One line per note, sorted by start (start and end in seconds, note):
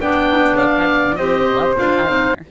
0.00 1.17 B3
0.00 1.18 D4
0.00 1.18 D5
0.00 0.57 G5
0.57 1.15 F5
1.15 1.76 C4
1.15 1.76 G4
1.15 2.35 C5
1.15 1.74 D#5
1.76 2.06 D4
1.76 2.06 F4
1.76 2.35 F5
2.06 2.35 C4
2.06 2.35 D#4